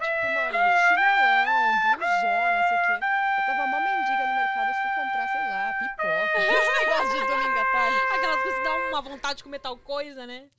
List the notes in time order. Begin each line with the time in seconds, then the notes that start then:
0.00 E5
0.52 F5
0.97 G5
1.45 A5
2.00 F5
3.00 G5
5.98 D#5
6.98 C5